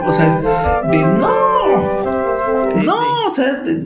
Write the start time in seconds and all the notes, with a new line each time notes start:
0.00 G3 D4 B4 G5
0.41 A3 A4 C5 F5
0.62 B3 D5
0.81 C4 G4 E5
1.02 C5
1.21 F#3 A4 D5
1.61 G3 G4 B4
2.03 C4 C5 E5
2.24 A#3
2.43 A3 C4
2.61 G3 A#4